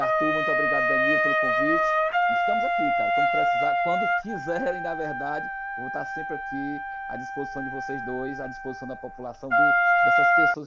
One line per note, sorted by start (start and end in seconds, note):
0.00 2.11 D#5
2.12 4.22 F5
4.22 9.48 G5
9.50 10.54 F5